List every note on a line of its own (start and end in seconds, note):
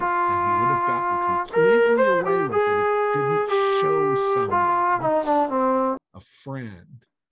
0.00 1.47 F4
1.52 1.97 A#4
1.97 2.22 C5
2.25 2.50 G4
2.51 3.48 G#4
3.48 4.48 G4
4.50 5.00 F4
5.00 5.25 D#4
5.25 5.49 D4
5.49 5.97 C4